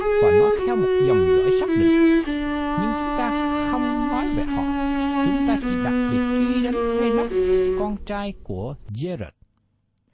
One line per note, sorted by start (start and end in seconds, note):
0.00 0.56 G#4
0.58 1.67 F#4
1.67 2.24 E4
2.25 4.47 D4
4.47 5.59 C#4
5.62 6.72 B3
6.72 7.28 A#3
7.30 7.86 F#3